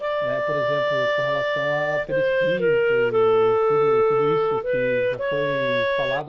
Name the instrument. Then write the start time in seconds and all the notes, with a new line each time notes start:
clarinet
0.00 D5
2.07 C5
2.59 A#4
3.11 A4
4.63 B4
5.18 C#5